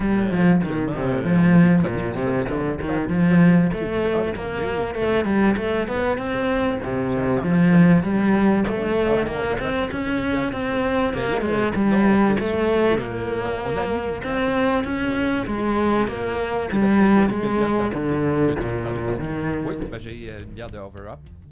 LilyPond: \new Staff \with { instrumentName = "cello" } { \time 4/4 \tempo 4 = 97 g8 f8 dis8 c8 f4 ais,8 c8 | d8 dis8 f4 a4 ais4 | a8 g8 a8 b8 c'4 c4 | f4 g4 a4 ais8 c'8 |
cis'4 c'4 ais8 gis8 g4 | a4 ais2 c'4 | cis'4 gis4 ais4 g4 | gis4 d4 ais,4 dis4 | }